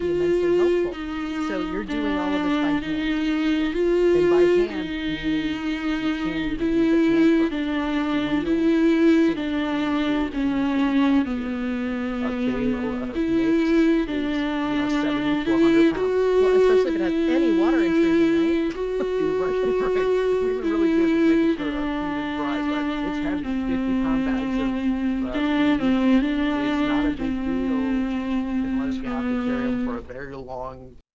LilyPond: \new Staff \with { instrumentName = "viola" } { \time 4/4 \tempo 4 = 64 f'4 dis'4 d'4 dis'4 | f'4 dis'2 e'4 | d'4 e'4 d'4 cis'4 | b2 e'4 d'4~ |
d'8 e'8 fis'4 e'2 | fis'2 e'4 d'4~ | d'4 c'2 d'8 c'8 | d'4 c'2 b4 | }